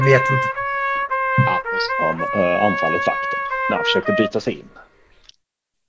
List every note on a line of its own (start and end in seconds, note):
0.00 0.54 C5
0.55 1.08 C#5
1.10 1.63 C5
1.64 1.88 A#4
1.88 2.15 C5
2.17 3.50 C#5
3.50 3.75 C5
3.75 4.02 A#4
4.04 4.31 D#5